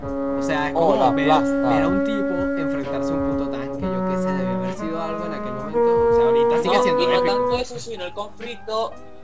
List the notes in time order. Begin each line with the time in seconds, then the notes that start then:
0.00 C#3
0.95 C#4
2.82 C#3
3.81 F#3
4.77 G#3
5.72 A#3
6.63 B3